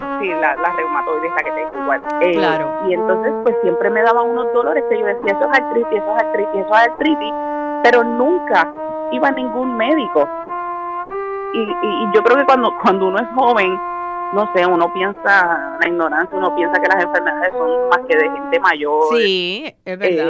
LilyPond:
\new Staff \with { instrumentName = "trombone" } { \time 4/4 \tempo 4 = 103 cis'8 dis'8 f'4. dis'8 cis'8 d'8 | dis'4 a4 ais2~ | ais4 d'4 dis'2 | d'2. dis'4~ |
dis'8 f'4 e'8 f'4 g'4 | f'2 e'4 f'4~ | f'2 e'2 | d'2 b4 cis'4 | }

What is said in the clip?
sí, la, la reumatoide es la que tengo igual. Eh, claro. Y entonces, pues siempre me daban unos dolores que yo decía, eso es artritis, eso es artritis, eso es artritis, pero nunca iba a ningún médico. Y, y, y yo creo que cuando, cuando uno es joven, no sé, uno piensa, la ignorancia, uno piensa que las enfermedades son más que de gente mayor. Sí, es verdad.